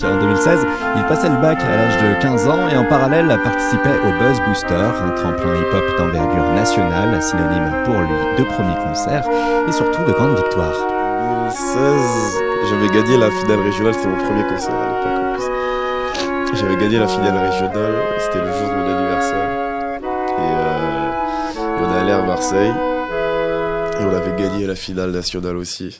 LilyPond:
<<
  \new Staff \with { instrumentName = "flute" } { \time 4/4 \tempo 4 = 78 ais'4 f''2. | g''2 dis''2 | f''4 g''2 f''4~ | f''8 dis''4. fis''4 gis''4 |
ais''2 gis''4 fis''4 | gis''2 fis''4 dis''4 | f''2 fis''4 gis''4 | fis''2 e''2 | }
  \new Staff \with { instrumentName = "oboe" } { \time 4/4 f'2 a'4 ais'8 gis'8 | g'2. c''4 | ais'2 c''2 | ais'2. cis''4~ |
cis''2~ cis''8 b'8 ais'4 | dis''4 cis''8 c''8 ais'4 c''4 | cis''2 b'2 | cis''4 b'2. | }
  \new Staff \with { instrumentName = "clarinet" } { \time 4/4 d'4 c'2 d'4~ | d'2 dis'8 f'8 g'4 | f'4 dis'2. | d'4 fis'2 f'4 |
fis'2 f'4 fis'4~ | fis'4 f'4 fis'8 ais'8 gis'4~ | gis'2 fis'4 e'8 dis'8 | e'4 dis'4 gis'2 | }
  \new Staff \with { instrumentName = "bassoon" } { \time 4/4 ais4 a4 f4 ais4 | b2 c'2 | d'4 dis'8 d'8 c'8 ais8 gis4 | ais4 dis4 dis'4 cis'8 b8 |
ais8 gis8 fis4 cis'4 dis'8 cis'8 | b4 cis'4 fis4 gis4 | cis'2 dis'4 e'4 | a4 b4 e2 | }
>>